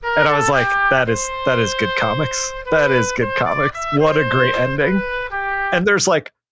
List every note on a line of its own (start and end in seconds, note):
0.03 0.28 A#4
0.28 0.52 A4
0.52 1.05 G4
1.06 2.65 C5
2.65 3.19 B4
3.20 3.45 C5
3.45 3.71 D5
3.73 4.00 E5
4.00 4.79 C5
4.80 5.30 B4
5.30 5.81 G4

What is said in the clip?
And I was like, that is that is good comics. That is good comics. What a great ending. And there's like